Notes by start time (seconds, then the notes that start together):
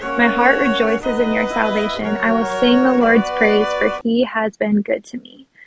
0.00 A#3 C#4 F#4 C#5
1.01 B3 D#4 B4 D#5
1.50 E4
2.00 F#3 F#4 A#4 C#5
3.00 B3 B4 D5